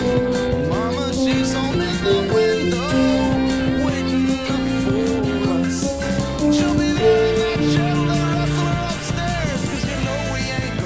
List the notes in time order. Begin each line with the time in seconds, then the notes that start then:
0.00 B3
1.15 C4
1.72 F3
2.03 G3
2.30 A3
2.62 F3
2.89 C4
5.81 C#4
6.39 D4
6.99 A3
7.56 D3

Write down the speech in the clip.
Mama, she's in the